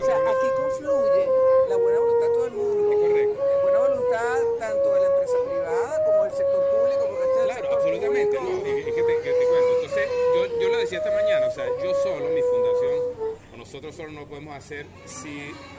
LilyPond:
\new Staff \with { instrumentName = "horn" } { \time 4/4 \tempo 4 = 143 c''2 cis''4 c''4 | ais'2 gis'2 | cis''4. b'8 ais'4 cis''4~ | cis''8 b'8 cis''8 ais'8 dis''4 cis''4~ |
cis''4 c''4 cis''4 gis'4 | fis'8 gis'8 ais'4 b'4. cis''8 | b'4 ais'4 dis''4. cis''16 b'16 | cis''4 b'2~ b'8 a'8 | }